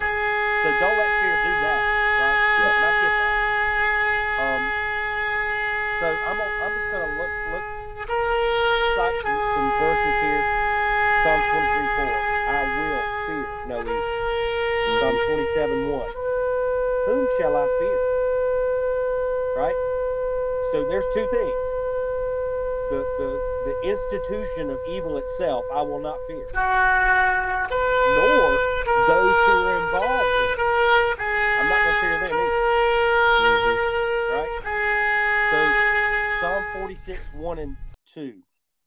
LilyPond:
\new Staff \with { instrumentName = "oboe" } { \time 4/4 \tempo 4 = 52 gis'1~ | gis'2. ais'4 | gis'1 | ais'2 b'2~ |
b'1~ | b'2. fis'4 | b'4 ais'4 b'8 ais'8 gis'4 | ais'2 gis'2 | }